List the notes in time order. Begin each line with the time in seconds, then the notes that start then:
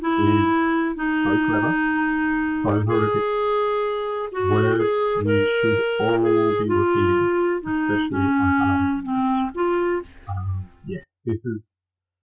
0.00 E4
0.95 D#4
2.86 G#4
4.31 F#4
4.75 G#4
5.24 A#4
6.21 G#4
6.66 F4
7.61 D#4
8.09 C#4
9.03 C4
9.54 F4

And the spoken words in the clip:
is so clever, so horrific. Words we should all be repeating, especially on Halloween night. Um, yeah, this is